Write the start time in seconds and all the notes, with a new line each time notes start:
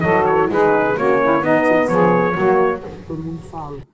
0.00 F#3 F#4 A4 D#5
0.26 C#5
0.48 G#3 D#4 G#4 B4
0.97 A#3 C#4 F#4 C#5
1.21 E4
1.41 B3 D#4 D#5
1.88 F3 G#4 C#5
2.33 F#3 A#3 F#4